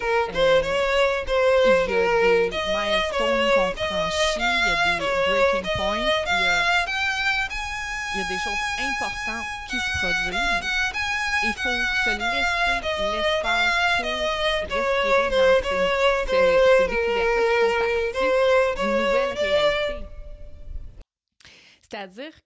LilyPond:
\new Staff \with { instrumentName = "violin" } { \time 4/4 \tempo 4 = 96 ais'8 c''8 cis''4 c''4 ais'4 | dis''4 cis''4 dis''4 f''4 | cis''4 dis''4 f''4 g''4 | gis''2.~ gis''8 fis''8~ |
fis''8 f''8 fis''8 gis''4 fis''4 f''8~ | f''8 dis''4 f''4 dis''4 cis''8~ | cis''8 c''8 cis''4 c''4 ais'4~ | ais'4 c''4 cis''4 d''4 | }